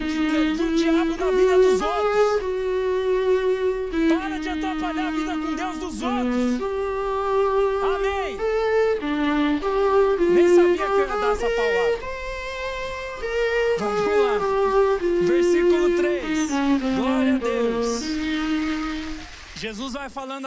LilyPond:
\new Staff \with { instrumentName = "viola" } { \time 4/4 \tempo 4 = 100 dis'4 e'4 fis'4 gis'4 | fis'2~ fis'8 e'8 dis'4~ | dis'2 b4 g'4~ | g'2 a'4 d'4 |
g'4 f'4 g'8 gis'8 ais'4 | c''2 ais'4 gis'4 | g'4 f'2 dis'8 cis'8 | c'4 ais4 dis'2 | }